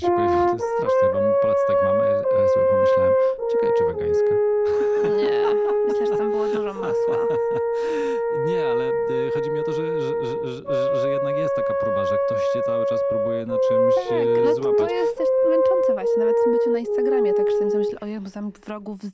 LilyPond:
\new Staff \with { instrumentName = "horn" } { \time 4/4 \tempo 4 = 107 f'4 ais'8 c''8 cis''2 | c''2 ais'4 gis'4~ | gis'1 | ais'1~ |
ais'2. cis''4~ | cis''1 | c''4 ais'4 gis'8 ais'8 c''4~ | c''8 ais'4. gis'2 | }